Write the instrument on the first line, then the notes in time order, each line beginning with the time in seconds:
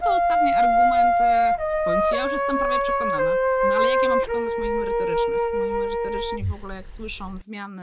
flute
0.00 F5
1.58 D#5
2.11 C#5
3.18 C5
4.27 A#4